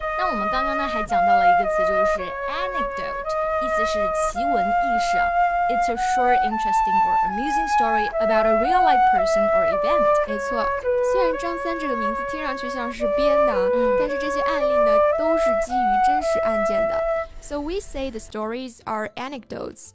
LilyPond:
\new Staff \with { instrumentName = "flute" } { \time 4/4 \tempo 4 = 111 dis''2 f''4 dis''4 | cis''2 dis''2 | f''2. fis''4 | a''4. gis''4. e''4 |
fis''4 e''4 d''4 cis''4 | b'4 cis''2. | d''4 b'4 cis''4 d''4 | e''4 fis''4 e''2 | }